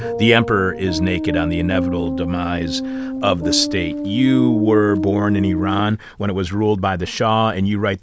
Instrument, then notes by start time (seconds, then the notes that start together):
tuba
0.00 A#3
0.86 D#4
1.26 D4
1.68 C4
3.41 D4
4.24 D#4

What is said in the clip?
The Emperor is Naked on the Inevitable Demise of the State. You were born in Iran when it was ruled by the Shah, and you write